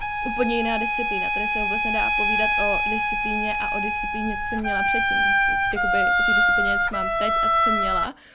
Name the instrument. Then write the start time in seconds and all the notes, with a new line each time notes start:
oboe
0.00 G#5
4.64 G5
5.75 F5
6.92 E5